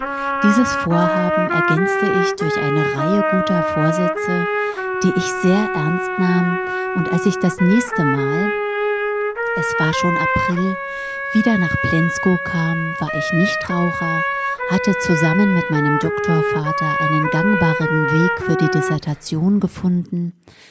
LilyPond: \new Staff \with { instrumentName = "trumpet" } { \time 4/4 \tempo 4 = 101 cis'4. dis'4 f'8 g'4 | gis'4 dis'2 gis'4 | fis'1~ | fis'8. b'8 a'8 gis'2 ais'16~ |
ais'8. c''4 cis''2~ cis''16~ | cis''2 dis''4 cis''4~ | cis''8 b'2 a'8 gis'4 | cis''4 b'4 ais'4 fis'4 | }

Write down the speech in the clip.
Dieses Vorhaben ergänzte ich durch eine Reihe guter Vorsätze, die ich sehr ernst nahm, und als ich das nächste Mal, es war schon April, wieder nach Plensko kam, war ich Nichtraucher, hatte zusammen mit meinem Doktorvater einen gangbaren Weg für die Dissertation gefunden,